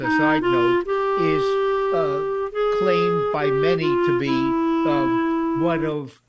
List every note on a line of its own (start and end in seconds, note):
0.02 0.40 D#4
0.40 0.83 F4
0.85 2.51 G4
2.51 3.36 G#4
3.39 3.79 G4
3.79 4.21 F4
4.24 5.92 E4